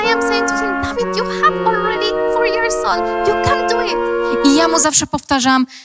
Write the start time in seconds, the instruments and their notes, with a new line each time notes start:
0.00 bassoon A#3, clarinet C#4, oboe F4, flute C#5
0.49 bassoon G#3
0.94 bassoon F#3, clarinet F#4, oboe A#4
1.46 bassoon F3
1.92 bassoon D#3, flute D#5
2.90 bassoon A3, clarinet F4, oboe C5, flute F5
3.85 bassoon A#3, oboe A#4, flute C#5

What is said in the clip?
And I am saying to him, David, you have already four years old. You can do it. I ja mu zawsze powtarzam,